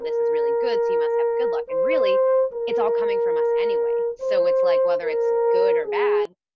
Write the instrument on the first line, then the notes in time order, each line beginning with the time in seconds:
horn
0.00 A#4
1.67 C5
2.51 A#4
4.19 C5
5.02 A#4
5.84 G#4